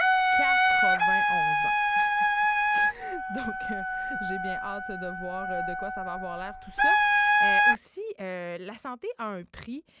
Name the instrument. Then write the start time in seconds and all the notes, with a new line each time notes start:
trumpet
0.00 F#5
0.99 G#5
2.93 F#5
6.77 G#5